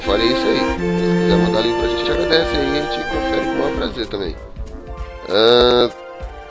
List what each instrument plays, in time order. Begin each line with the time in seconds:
0.00 cello C4, viola E4, violin C5 G5
0.40 violin A#4
0.76 cello F3, viola F4, violin A4 A5
1.54 cello A#3, violin D5
2.34 violin G5
3.08 cello C4, viola E4, violin C5
3.49 violin A#4